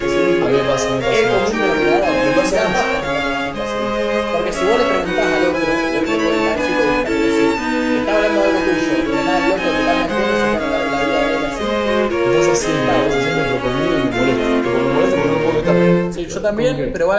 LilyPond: <<
  \new Staff \with { instrumentName = "violin" } { \time 4/4 \tempo 4 = 119 cis''4 dis''4 f''4 g''4 | gis''4 g''4 f''4 dis''4~ | dis''4 e''4 fis''4 gis''4 | a''16 b''16 a''8 gis''4 a''2 |
gis''2 a''4 gis''4 | fis''4 f''2 dis''4 | cis''4 dis''4 f''4 dis''4 | f''8 dis''8 cis''2 c''4 | }
  \new Staff \with { instrumentName = "violin" } { \time 4/4 gis'2 cis''8 c''8 ais'4 | c''4 cis''2 c''4~ | c''4 cis''4 b'2 | cis''4 b'4 a'4 b'4~ |
b'2 cis''4 dis''4 | c''4 cis''2 c''4 | ais'4 gis'2 fis'4 | f'2 ais'4 a'4 | }
  \new Staff \with { instrumentName = "viola" } { \time 4/4 f'4 gis'4 ais'8 gis'8 g'8 f'8 | dis'4 ais'4 gis'2~ | gis'2 fis'4 e'4~ | e'4 d'4 e'4 b4 |
e'2. dis'4 | gis'2.~ gis'8 fis'8 | f'4 dis'4 cis'2 | c'4 ais8 c'8 cis'8 dis'8 f'4 | }
  \new Staff \with { instrumentName = "cello" } { \time 4/4 cis'4 c'4 ais4 dis'8 cis'8 | c'4 ais8 c'8 cis'4 gis4~ | gis4 cis'4 dis'4 e'4 | a4 b4 cis'4 dis'4 |
e'4 dis'4 cis'4 c'4 | gis4 cis'2 gis4 | ais4 c'4 cis'2 | a4 ais4 ais,4 f4 | }
>>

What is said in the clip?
De sí mismo. A mí me pasa, a mí me pasa Es el mucho. común denominador. Me y pasa te da paja juntarte con gente así. Porque si vos le preguntás al otro y el otro te cuenta, ahí sí te gusta, pero si estás hablando de algo tuyo y de la nada el loco te cambia el tema y se pone a hablar de la vida de él así. Me pasa siempre, Está me pasa bueno. siempre, pero conmigo y me molesta. Tipo, me molesta porque no lo puedo evitar. Sí, yo también, pero.